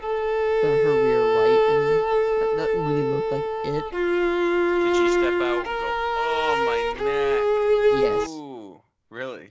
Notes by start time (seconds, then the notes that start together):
0.00 A4
3.91 F4
5.64 A#4
6.98 G#4